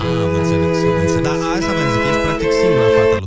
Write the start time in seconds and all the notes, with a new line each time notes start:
0.00 E3 E4 G#4 B4
1.60 G#3 B4 E5
2.37 A3 A4 C5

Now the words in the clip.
A, am înțeles, am înțeles. Da, asta voiam să zic, ești practic singura fata lui